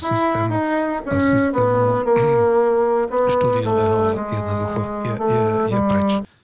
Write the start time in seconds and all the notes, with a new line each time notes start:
0.02 E4
0.49 D#4
1.05 C#4
1.52 B3
2.04 A#3
3.09 B3
3.64 A3
4.14 G#3
5.17 A3
5.69 G3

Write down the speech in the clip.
systému, e, systému štúdiového, ale jednoducho je, je, je preč.